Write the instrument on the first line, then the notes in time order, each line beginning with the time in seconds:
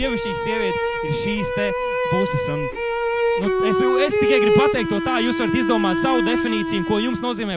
violin
0.02 A#4
1.35 B4
2.75 A#4
3.44 F#4
4.10 G#4
4.76 E4